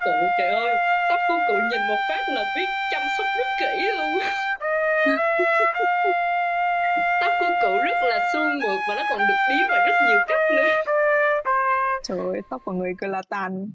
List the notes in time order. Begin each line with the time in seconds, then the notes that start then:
0.00 F5
1.72 G5
4.60 D#5
5.16 E5
5.74 F5
8.59 G#5
9.17 G5
9.68 F5
10.27 D#5
10.86 D5
11.45 C5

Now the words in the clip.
cụ trời ơi. Tóc của cụ nhìn một phát là biết chăm sóc rất kỹ luôn. Tóc của cụ rất là suôn mượt và nó còn được đím ở rất nhiều cách nữa. Trời ơi, tóc của người Glatan